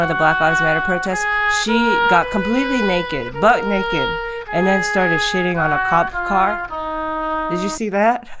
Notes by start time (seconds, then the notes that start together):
0.00 F#4
1.11 G#4
1.67 A#4
2.21 B4
3.33 A#4
4.46 G#4
5.55 F#4
6.12 F4
6.69 D#4